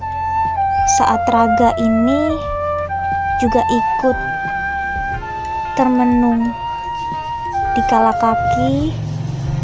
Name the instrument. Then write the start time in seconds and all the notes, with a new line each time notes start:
flute
0.00 A5
0.56 G5
1.13 F5
1.71 E5
2.29 D5
2.88 G5
3.46 A5
4.01 G5
5.20 A5
6.38 A#5
7.53 G5
8.11 F5